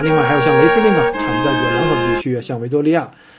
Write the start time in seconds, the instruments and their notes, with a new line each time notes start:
0.00 bassoon A#3, clarinet A#4, oboe C#5
0.07 flute G5
1.11 bassoon G#3, clarinet D#4, oboe C5, flute G#5
1.67 clarinet F4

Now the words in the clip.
另外还有像雷司令啊，产在比较凉爽的地区，像维多利亚，